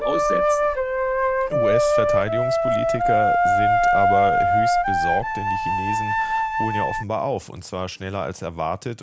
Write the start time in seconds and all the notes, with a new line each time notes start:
0.00 D5
0.75 C5
1.49 D5
2.25 E5
2.98 F5
4.83 G5
5.21 A5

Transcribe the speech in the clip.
aussetzen. US-Verteidigungspolitiker sind aber höchst besorgt, denn die Chinesen holen ja offenbar auf und zwar schneller als erwartet.